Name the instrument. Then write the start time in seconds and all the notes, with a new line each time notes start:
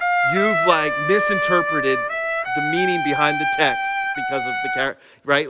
trumpet
0.00 F5
0.35 E5
0.69 D5
2.09 E5
2.45 F#5
2.76 G5
4.14 F#5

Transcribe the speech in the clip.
you've like misinterpreted the meaning behind the text because of the character, right?